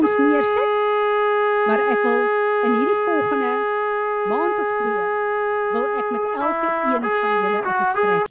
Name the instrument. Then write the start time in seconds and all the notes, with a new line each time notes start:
trombone
0.02 G#4
6.40 E4
7.02 G#4
7.64 F#4
7.95 G#4